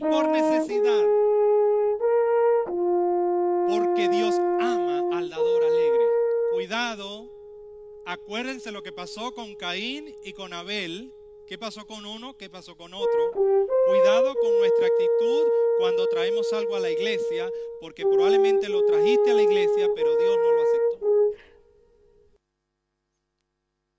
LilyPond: \new Staff \with { instrumentName = "horn" } { \time 4/4 \tempo 4 = 90 dis'4 gis'2 ais'4 | f'1 | ais'2 gis'2~ | gis'1~ |
gis'2.~ gis'8 ais'8 | g'8 c''4 ais'2~ ais'8~ | ais'2. g'4 | gis'2 ais'4. gis'8 | }